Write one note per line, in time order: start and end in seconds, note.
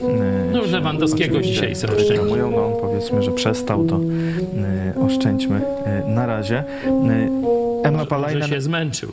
0.00 0.93 B3
0.94 1.25 D#3
1.26 1.39 E3
1.39 1.85 F#3
1.88 2.49 G#3
2.50 3.09 A#3
3.09 3.71 B3
3.74 4.35 E3
4.35 4.95 F#3
4.95 5.56 C4
5.58 6.82 C#4
6.83 7.42 C4
7.42 8.04 A#3